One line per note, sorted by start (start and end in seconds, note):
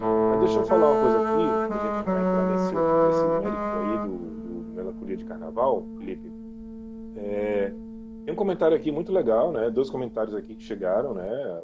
0.00 0.66 A2
0.68 1.69 A3
1.69 2.03 G#3
2.05 2.72 F#3
2.72 3.41 E3
3.43 4.07 G#3
4.07 11.23 A3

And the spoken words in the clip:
Mas deixa eu falar uma coisa aqui, que a gente para entrar nesse, nesse mérito aí do, do Melancolia de Carnaval, Felipe. É, tem um comentário aqui muito legal, né? Dois comentários aqui que chegaram, né?